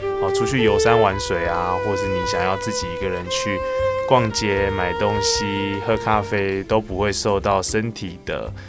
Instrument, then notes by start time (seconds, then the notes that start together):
violin
0.00 G4
0.57 A4
1.09 B4
3.25 C5
4.29 A#4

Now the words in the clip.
好，出去游山玩水啊，或是你想要自己一个人去逛街买东西、喝咖啡，都不会受到身体的